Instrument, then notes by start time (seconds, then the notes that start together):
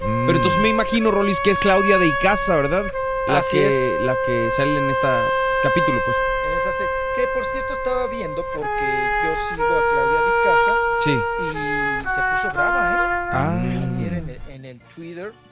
oboe
0.00 C5
0.98 C#5
2.92 C5
8.61 G#4
9.58 A#4
11.54 G#4
12.04 F#4
12.55 F4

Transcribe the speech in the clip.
Mm. Pero entonces me imagino, Rolis, que es Claudia de Icaza, ¿verdad? La Así que, es. La que sale en este capítulo, pues. En esa serie. Que por cierto estaba viendo porque yo sigo a Claudia Di Casa Sí. y se puso brava, ¿eh? Ah. Ayer en el, en el Twitter.